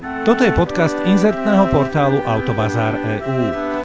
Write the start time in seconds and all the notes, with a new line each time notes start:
0.00 A3 C4 A4 F#5
0.62 B3 D4 G4 D5
1.27 C4 E5
1.90 B3 D4 G5
2.25 C4
2.57 D4
3.19 C4 E5
3.51 B3 D4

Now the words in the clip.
Toto je podcast inzertného portálu Autobazár EU.